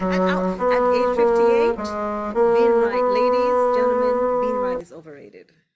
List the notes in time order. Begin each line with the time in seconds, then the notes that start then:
0.00 F#3
0.57 B3
1.15 A#3
1.77 G#3
2.34 A#3
2.90 B3